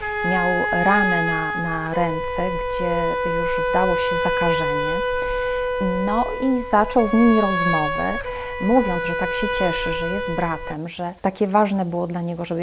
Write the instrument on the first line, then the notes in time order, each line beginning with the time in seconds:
oboe
0.00 G#4
1.91 B4
6.97 C#5
8.24 B4